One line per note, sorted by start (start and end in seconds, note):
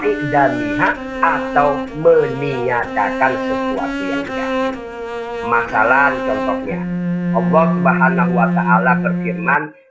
0.00 0.95 D4
0.95 1.88 C4
1.88 2.83 A#3
2.84 3.77 C4
3.77 4.25 C#4
4.27 4.73 C4
4.73 5.68 A#3
5.70 6.65 C4
6.69 9.55 F3